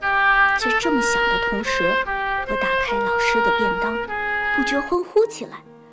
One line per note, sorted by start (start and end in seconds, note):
0.01 0.61 G4
0.61 0.81 A4
0.81 1.64 A#4
1.65 2.05 C5
2.05 2.46 G4
2.47 2.87 C5
2.87 4.08 A#4
4.08 4.90 G#4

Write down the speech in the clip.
在这么想的同时，我打开老师的便当，不觉欢呼起来：